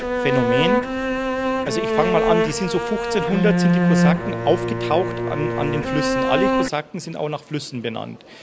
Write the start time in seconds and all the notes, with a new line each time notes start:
0.00 B3
0.83 C4
1.67 A3
2.48 A#3
3.32 F3
4.17 A#2
5.84 C4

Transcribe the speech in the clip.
Phänomen. Also ich fange mal an, die sind so 1500 sind die Kosaken aufgetaucht an, an den Flüssen. Alle Kosaken sind auch nach Flüssen benannt.